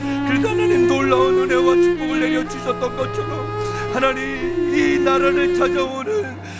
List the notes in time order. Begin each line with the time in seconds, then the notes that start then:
0.00 C#4
0.49 F4
0.99 F#4
1.48 F4
1.96 D#4
2.45 G#4
4.40 F4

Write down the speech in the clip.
그래서 하나님 놀라운 은혜와 축복을 내려 주셨던 것처럼 하나님 이 나라를 찾아오는